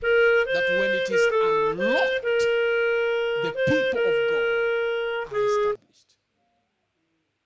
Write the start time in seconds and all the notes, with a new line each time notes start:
0.02 A#4
0.46 C5
1.10 A#4
1.30 A4
1.77 C5
2.22 A#4
3.55 C5
3.94 A#4
5.30 G#4